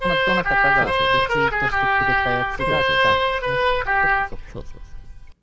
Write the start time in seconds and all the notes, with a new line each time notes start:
0.00 C5
0.44 G4
0.86 C5
1.29 A#4
1.51 G#4
1.71 G4
2.58 C5
3.41 B4
3.86 G4